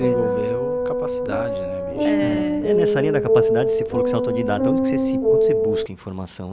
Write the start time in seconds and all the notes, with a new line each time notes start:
0.00 B3
1.29 C#4
1.97 D4
2.61 G#3
3.25 A3
3.91 B3
4.57 C4
5.22 A3